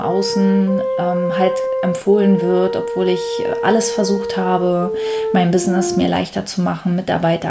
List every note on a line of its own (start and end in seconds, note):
0.00 0.66 A#4
0.66 2.02 C5
2.05 4.78 A#4
4.79 5.46 A4
5.46 6.15 F4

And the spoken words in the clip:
Außen ähm, halt empfohlen wird, obwohl ich alles versucht habe, mein Business mir leichter zu machen, Mitarbeiter